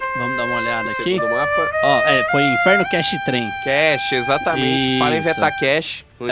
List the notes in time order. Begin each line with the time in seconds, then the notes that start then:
0.00 C5
1.16 D5
1.71 D#5
2.28 F5
2.83 G5